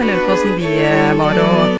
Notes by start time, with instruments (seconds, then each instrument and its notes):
0.00 cello B3, viola D4, violin F#4 B4
0.29 violin G#4
0.59 cello A3, viola E4, violin A4 C#5
0.89 cello G3
1.21 cello F#3, viola A3, violin D5
1.50 viola B3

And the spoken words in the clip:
Jeg lurer på åssen de eh, var å